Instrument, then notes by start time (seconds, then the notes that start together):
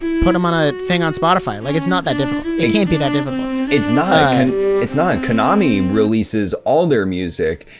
viola
0.01 E4
0.39 F#4
1.61 C#4
2.06 D4
2.44 E4
2.86 D4
3.26 C4
3.67 D4
4.04 C4
4.46 G3
4.87 C4